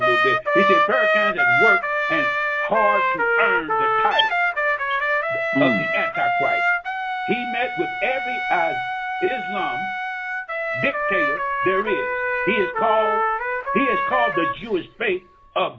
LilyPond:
\new Staff \with { instrumentName = "trumpet" } { \time 4/4 \tempo 4 = 132 dis''4 d''4 dis''4 f''4 | d''2 c''4 ais'4 | a'4 a''8 f''8 d''8 cis''8 d''8 e''8~ | e''4. f''4. fis''4~ |
fis''1~ | fis''2. e''4 | d''4 cis''4 b'2 | a'4. b'8 cis''4 d''8 cis''8 | }